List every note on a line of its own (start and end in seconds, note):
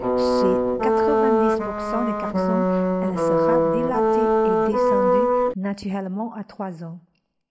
0.00 0.79 B2
0.79 1.58 A3
1.58 2.33 G#3
2.33 3.11 F#3
3.14 3.92 E3
3.92 4.71 A3
4.71 5.50 B3